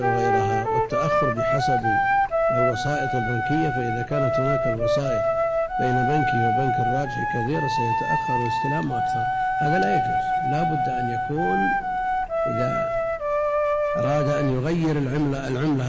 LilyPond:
\new Staff \with { instrumentName = "flute" } { \time 4/4 \tempo 4 = 132 g'4. a'8 d''4 e''8 fis''8 | g''4 e''4 fis''2~ | fis''4 e''4. d''8 e''4~ | e''8 fis''2. gis''8~ |
gis''8 a''2. fis''8~ | fis''1~ | fis''4 g''4 fis''4 e''4~ | e''4 d''2. | }